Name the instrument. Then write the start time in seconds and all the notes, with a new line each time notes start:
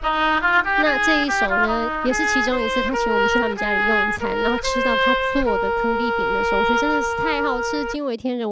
oboe
0.02 D#4
0.41 F4
0.64 G4
0.84 G#4
1.27 G4
1.48 F4
1.67 D#4
2.09 G#4
2.51 C5
2.92 A#4
3.56 G#4
4.20 A#4
4.63 C5
5.45 A#4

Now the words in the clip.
那这一首呢，也是其中一次，他请我们去他们家里用餐，然后吃到他做的可丽饼的时候，我觉得真的是太好吃，惊为天人。